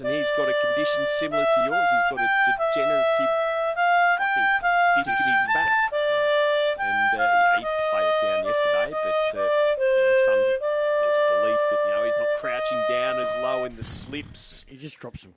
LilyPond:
\new Staff \with { instrumentName = "clarinet" } { \time 4/4 \tempo 4 = 140 d''2. e''4 | f''4 g''4 e''2~ | e''8. f''4 g''4 f''4 g''16~ | g''8. a''4 d''2 g''16~ |
g''8. f''4 dis''2 d''16~ | d''8. dis''4 d''4 c''4~ c''16~ | c''8. d''2.~ d''16~ | d''4 dis''2. | }